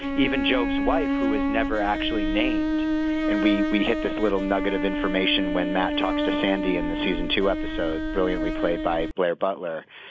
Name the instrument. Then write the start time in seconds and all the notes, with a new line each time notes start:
viola
0.00 C#4
1.72 D#4
4.34 D4
7.39 D#4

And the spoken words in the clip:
Even Job's wife, who is never actually named, and we we hit this little nugget of information when Matt talks to Sandy in the season two episode, brilliantly played by Blair Butler,